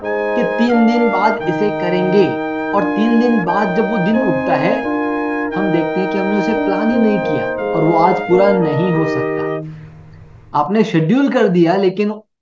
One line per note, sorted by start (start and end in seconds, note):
0.00 0.69 G#3
0.00 0.70 D#4
0.00 0.69 C5
0.00 0.69 G#5
0.69 1.39 A#3
0.69 1.39 D4
0.69 4.13 A#4
0.69 1.38 F5
1.40 2.07 D#3
1.40 2.77 D#4
1.40 2.76 G5
2.07 2.76 D#4
2.76 3.41 D4
2.76 3.45 F4
2.76 3.45 G#5
3.41 4.10 C#4
3.41 4.83 D#4
3.41 4.13 G5
4.13 4.82 C4
4.13 4.80 C5
4.13 5.50 G#5
4.80 5.48 D4
4.80 5.52 F4
4.80 6.87 A#4
5.48 6.52 D#4
5.48 8.28 D#4
5.48 7.57 G5
6.54 6.89 D4
6.90 7.22 C4
6.90 8.26 C5
7.22 7.57 A#3
7.57 8.27 G#3
7.57 8.60 F5
8.26 8.97 A#3
8.26 8.93 D4
8.26 9.64 A#4
8.61 9.64 D#5
8.93 9.66 D#3
8.93 9.61 G4